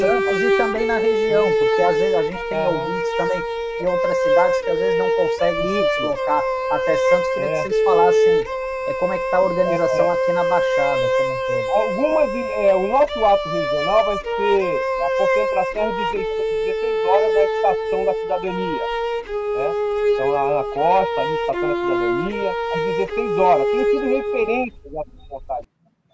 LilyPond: \new Staff \with { instrumentName = "violin" } { \time 4/4 \tempo 4 = 78 g'4 a'2 ais'4~ | ais'4 c''4 ais'4 d''4 | c''2 a'4 c''4~ | c''1~ |
c''4 d''4. ais'8 c''4~ | c''8 ais'8 a'2. | ais'4 gis'2 ais'4 | f'4 ais'4 gis'2 | }